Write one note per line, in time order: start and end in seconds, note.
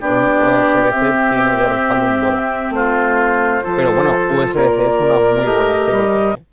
0.00 0.92 B3
0.00 0.91 D4
0.00 2.73 G4
0.00 0.90 D5
0.90 3.62 C4
0.90 2.70 C4
0.90 2.72 E5
2.70 3.61 A3
2.70 3.63 F4
2.70 4.55 C5
3.62 4.54 F3
3.62 5.43 F4
3.62 4.54 A4
4.54 5.45 A#3
4.54 6.35 A#4
4.54 5.45 D5
5.43 5.90 A3
5.43 6.34 G4
5.43 6.35 D#5
5.90 6.35 G3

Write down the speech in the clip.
Un USDC tiene de respaldo un dólar. Claro. Pero bueno, USDC es una muy buena stablecoin, ¿eh?